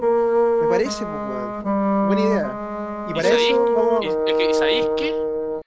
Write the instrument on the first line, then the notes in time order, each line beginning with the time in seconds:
bassoon
0.00 A#3
0.84 G#3
1.63 G3
2.41 G#3
3.21 A#3
4.02 D#3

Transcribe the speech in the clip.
Me parece, pues, weón. Buena idea. Y ¿Y para sabéis eso vamos. ¿Y, es que- ¿y sabéis qué?